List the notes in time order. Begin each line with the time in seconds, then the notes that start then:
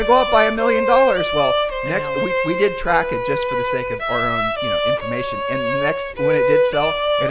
0.00 D5
0.57 C5
1.14 D5
1.69 C5
2.85 B4
3.99 E5
4.56 D5
4.99 C#5
6.16 B4
6.72 D5